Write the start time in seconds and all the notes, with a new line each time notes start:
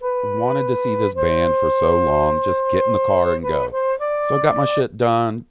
0.00 B4
1.14 C5
3.41 B4
3.71 C5
3.98 D5